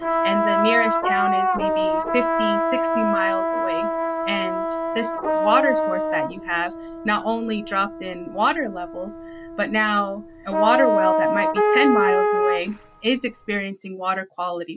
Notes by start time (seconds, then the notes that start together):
0.00 E4
1.03 F#4
1.59 D#4
2.06 E4
5.24 D#4
6.30 E4
10.51 D#4
11.55 G#4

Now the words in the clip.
and the nearest town is maybe 50, 60 miles away. And this water source that you have not only dropped in water levels, but now a water well that might be 10 miles away is experiencing water quality